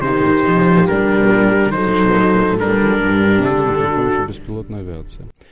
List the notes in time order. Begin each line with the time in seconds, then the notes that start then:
0.00 D#3 D#4 G4 C5
0.46 F3
0.87 G3 D4 A#4
1.71 F#3 D#4 A4 C5
2.59 G3 D4 A#4
3.00 G2 G4
3.42 D3 A4
3.87 F#4